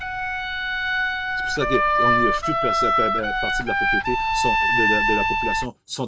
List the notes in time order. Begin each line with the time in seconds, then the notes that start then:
0.00 F#5
1.60 D5
2.41 E5
3.22 F#5
3.66 G5
4.04 A5